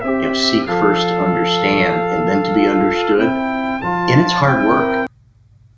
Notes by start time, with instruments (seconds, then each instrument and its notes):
0.00 tuba C4, trombone G4, horn C5, trumpet E5
0.66 tuba F3, trombone A4, trumpet F5
2.57 tuba F4
3.16 tuba C4, trombone E4, trumpet G5
3.81 tuba F3, trombone F4, trumpet A5
4.45 tuba C4, trombone E4, trumpet G5
4.76 horn A#4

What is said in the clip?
you know, seek first to understand and then to be understood. And it's hard work,